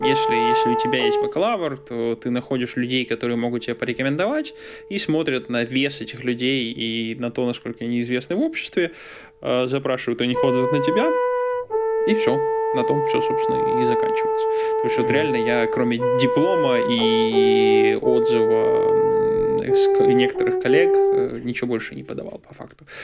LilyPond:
\new Staff \with { instrumentName = "horn" } { \time 4/4 \tempo 4 = 90 a'4. gis'8 a'2~ | a'1~ | a'1~ | a'2.~ a'8 b'8~ |
b'4. a'2~ a'8~ | a'1 | b'4. a'8 g'4 a'4~ | a'4. g'4 fis'8 g'4 | }